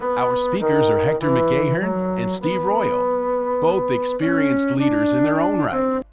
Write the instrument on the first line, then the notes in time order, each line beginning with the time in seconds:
bassoon
0.00 B3
0.59 D#3
1.19 E3
1.80 F#3
2.40 B3
4.19 C#4
4.78 D4
5.71 C4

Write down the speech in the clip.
Our speakers are Hector McAhern and Steve Royal, both experienced leaders in their own right.